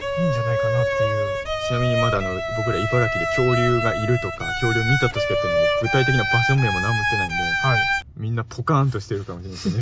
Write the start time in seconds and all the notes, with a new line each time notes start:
0.00 C#5
1.45 D#5
2.20 E5
4.39 F#5
5.15 D5
5.83 G5
6.57 G#5
7.29 G5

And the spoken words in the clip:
いいんじゃないかなっていう。ちなみにまだあの、僕ら茨城で恐竜がいるとか、恐竜見たとしか言ってないんで、具体的な場所名も何も言ってないんで、はい。みんなポカーンとしてるかもしれないですね。